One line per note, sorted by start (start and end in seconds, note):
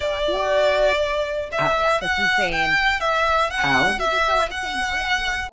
0.00 1.50 D5
1.52 2.01 E5
2.01 2.51 F#5
2.51 3.00 G5
3.00 3.50 E5
3.50 3.99 F#5
3.99 4.49 E5
4.50 5.49 F#5